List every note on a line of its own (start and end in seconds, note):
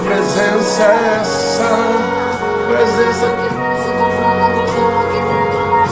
0.00 1.21 G#3
0.00 0.62 E4
0.00 1.18 B4
0.00 1.20 G#5
0.62 1.19 D#4
1.19 2.37 A#3
1.19 2.36 C#4
1.19 1.78 C#5
1.19 3.56 F#5
1.78 2.37 B4
2.37 2.96 G#3
2.37 4.72 F#4
2.37 3.56 A#4
2.97 3.54 F#3
3.54 4.72 B3
3.54 5.89 B4
3.54 4.71 D#5
4.71 5.28 A#3
4.71 5.89 G#4
4.71 5.89 F5
5.28 5.87 G#3